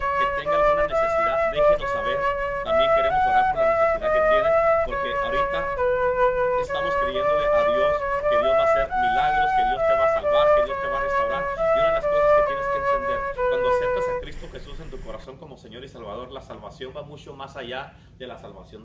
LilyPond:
\new Staff \with { instrumentName = "flute" } { \time 4/4 \tempo 4 = 135 cis''4 d''4 e''4. d''8 | cis''2 e''4 fis''4 | e''4 dis''4 e''4 cis''4~ | cis''4 b'2 cis''4 |
d''2 cis''8 d''8 e''4 | fis''2 e''4 d''4 | cis''2 e''4 d''4 | cis''2 b'2 | }